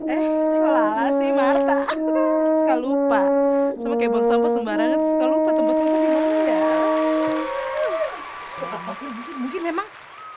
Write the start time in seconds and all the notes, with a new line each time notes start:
0.00 D#4
0.93 C#4
1.90 D#4
2.82 C#4
3.76 A#3
4.66 D#4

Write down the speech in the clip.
Eh kok lala sih Marta? Suka lupa. Sama kayak buang sampah sembarangan tuh suka lupa tempat sampah di mana ya? Mungkin, mungkin mungkin memang